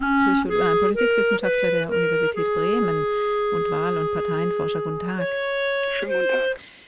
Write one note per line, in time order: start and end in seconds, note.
0.00 0.45 C#4
0.47 0.94 G#4
0.94 1.41 A#4
1.41 1.88 B4
1.88 2.34 A#4
2.34 5.15 G#4
5.18 6.07 C#5
6.07 6.54 C5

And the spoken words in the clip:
Psycholo ein Politikwissenschaftler der Universität Bremen und Wahl- und Parteienforscher. Guten Tag. Schönen guten Tag.